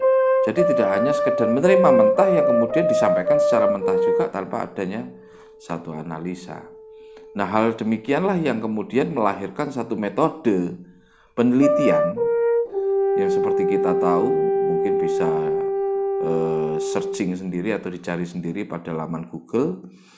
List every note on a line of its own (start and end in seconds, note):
0.00 0.54 C5
0.56 1.62 D5
1.62 2.15 C5
2.15 2.69 D5
2.69 3.23 D#5
3.24 3.78 D5
3.81 4.32 A#4
4.32 11.60 A4
11.60 12.14 D5
12.16 12.70 A#4
12.72 17.31 G4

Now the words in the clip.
Jadi tidak hanya sekedar menerima mentah yang kemudian disampaikan secara mentah juga tanpa adanya satu analisa. Nah, hal demikianlah yang kemudian melahirkan satu metode penelitian yang seperti kita tahu mungkin bisa uh, searching sendiri atau dicari sendiri pada laman Google